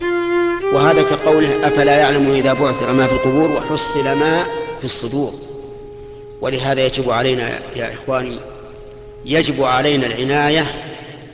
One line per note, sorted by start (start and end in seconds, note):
0.00 0.60 F4
0.61 1.19 G4
1.19 2.39 G#4
2.40 3.59 C5
3.59 4.79 A#4
4.79 10.79 G#4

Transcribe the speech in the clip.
وهذا كقوله أفلا يعلم إذا بعثر ما في القبور وحصل ما في الصدور. ولهذا يجب علينا يا إخواني يجب علينا العناية